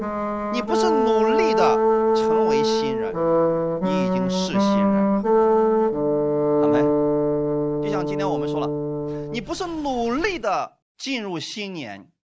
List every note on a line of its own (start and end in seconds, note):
0.00 0.66 G#3
0.66 3.10 A3
3.12 3.80 E3
3.80 4.49 F#3
4.52 5.22 G3
5.22 5.91 A3
5.91 9.40 D3